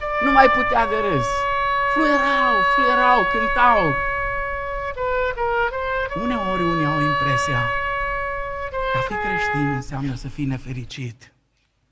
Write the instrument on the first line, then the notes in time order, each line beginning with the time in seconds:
oboe
0.00 D5
0.76 C#5
4.95 B4
5.36 A#4
5.71 C5
6.09 C#5
8.72 C5
9.10 G#4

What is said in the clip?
Nu mai putea de râs. Fluierau, fluierau, cântau. Uneori unii au impresia că a fi creștin înseamnă să fii nefericit,